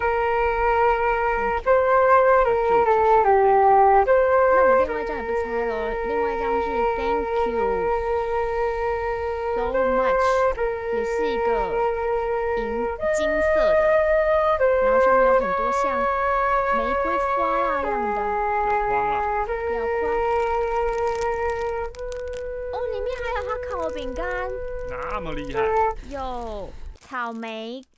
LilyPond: \new Staff \with { instrumentName = "flute" } { \time 4/4 \tempo 4 = 74 ais'2 c''4 ais'8 a'8 | g'4 c''4 ais'2~ | ais'1 | c''4 ais'2. |
dis''2 c''4 cis''4~ | cis''2 gis'2 | ais'2. b'4~ | b'2.~ b'8 a'8 | }